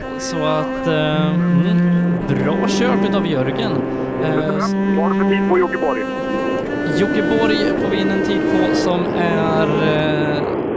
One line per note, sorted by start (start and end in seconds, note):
0.01 1.12 C4
1.12 2.20 F3
2.20 3.31 G3
3.35 4.43 C3
4.43 5.54 G3
5.54 6.65 C4
6.66 7.77 D4
7.78 8.88 D#4
8.88 9.99 G#3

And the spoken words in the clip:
så att, eh, mm, bra kört utav Jörgen. Eh, Vad har du för tid på Jokeborg? Jokeborg får vi in en tid på som är eh,